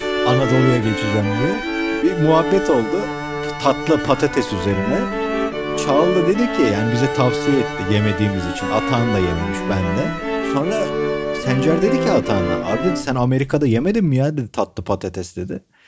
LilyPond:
<<
  \new Staff \with { instrumentName = "violin" } { \time 4/4 \tempo 4 = 147 d''4 e''4 fis''4 g''4~ | g''4 fis''2.~ | fis''2.~ fis''8 e''8~ | e''4. d''2 e''8~ |
e''8 fis''2. e''8 | fis''1 | e''2 d''2~ | d''4 c''4 d''4 e''4 | }
  \new Staff \with { instrumentName = "violin" } { \time 4/4 a'2. b'4 | a'1~ | a'2~ a'8 b'4.~ | b'8 a'8 g'8 fis'2 a'8~ |
a'1~ | a'4 cis''4 fis'4 b'4~ | b'4 a'8 g'8 fis'2 | g'2 f'4 e'8 d'8 | }
  \new Staff \with { instrumentName = "viola" } { \time 4/4 fis'4 e'4 d'2 | e'4 d'2.~ | d'1~ | d'8 cis'4 a2 cis'8~ |
cis'8 d'2.~ d'8~ | d'4 cis'4 d'2~ | d'4 cis'4 a2 | b4 c'4 b4 c'4 | }
  \new Staff \with { instrumentName = "cello" } { \time 4/4 d'4 cis'4 c'4 b4 | cis'4 d'2 d4~ | d4. d'8 cis'8 b8 a8 g8~ | g8 a4 d2 a8~ |
a8 d'4 d2 d'8~ | d'8 cis'8 b8 ais8 b8 a8 g8 fis8 | g8 e8 a4 d2 | g8 fis8 e4 d4 c4 | }
>>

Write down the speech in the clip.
Anadolu'ya geçeceğim diye bir muhabbet oldu tatlı patates üzerine. Çağıl da dedi ki yani bize tavsiye etti yemediğimiz için. Atahan da yememiş ben de. Sonra Sencer dedi ki Atahan'a abi dedi sen Amerika'da yemedin mi ya dedi tatlı patates dedi.